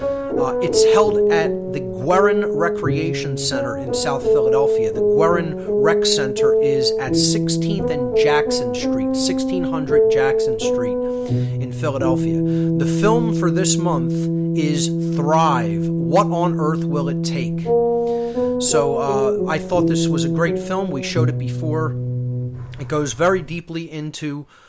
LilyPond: \new Staff \with { instrumentName = "tuba" } { \time 4/4 \tempo 4 = 85 cis'8 b8 a8 gis8 fis4 gis4 | cis4 cis'8 b8 a4 gis8 fis8 | gis4 a4 e4 b8 a8 | b8 c'4. a4 b4 |
b,4 e2.~ | e1~ | e4 ais4 b8 ais8 gis8 fis8 | e4 fis4 b,2 | }